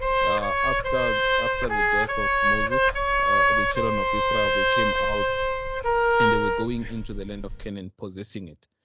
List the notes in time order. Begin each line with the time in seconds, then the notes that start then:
0.00 C5
0.41 C#5
0.84 C5
1.69 G#4
2.07 C#5
2.70 C5
2.94 C#5
3.75 C5
5.84 A#4